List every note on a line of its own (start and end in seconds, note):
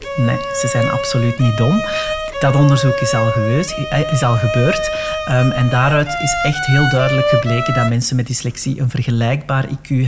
0.03 1.38 C#5
1.38 2.31 D#5
2.33 3.67 C#5
3.67 6.00 D#5
6.05 6.52 F5
6.52 6.98 F#5
6.98 7.45 D5
7.45 7.91 E5